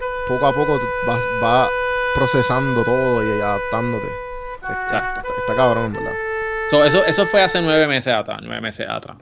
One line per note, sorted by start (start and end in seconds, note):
0.00 4.57 B4
4.62 5.23 F#4
5.23 5.88 B4
5.92 7.84 A4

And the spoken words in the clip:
Poco a poco tú vas, vas procesando todo y adaptándote. Es- Exacto. Está, está cabrón, ¿verdad? so, eso, eso fue hace nueve meses atrás, nueve meses atrás.